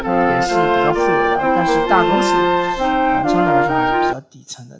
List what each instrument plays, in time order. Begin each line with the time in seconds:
0.00 bassoon F3, clarinet C4, oboe A4, flute F5
0.45 bassoon A3, clarinet F4, oboe C5
0.94 bassoon A#3, oboe D5, flute G5
1.38 bassoon C4, clarinet E4, oboe C5
1.66 bassoon A#3
1.84 bassoon A3, clarinet F4, flute A5
2.08 bassoon G3
2.31 bassoon F3
2.76 bassoon C4, clarinet D#4, flute G5
3.21 bassoon D4, clarinet F4, flute F5
3.45 oboe A#4
3.67 bassoon D#4, clarinet D#4, flute G5
3.90 clarinet F4